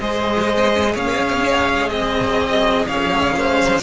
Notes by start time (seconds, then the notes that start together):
0.00 G#3 G#4 C5 D#5
0.93 C#4 C#5 F5
1.89 C4 D#5
2.87 C#4 C#5 F5
3.37 C5